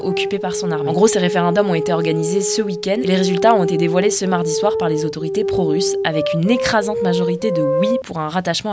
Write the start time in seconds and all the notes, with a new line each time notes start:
0.00 G4
0.34 G#4
2.92 G4
4.20 A4
5.16 G4
6.10 D5
6.43 C5
6.77 A#4
7.39 C5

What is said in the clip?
occupées par son armée. En gros, ces référendums ont été organisés ce week-end les résultats ont été dévoilés ce mardi soir par les autorités pro-russes avec une écrasante majorité de oui pour un rattachement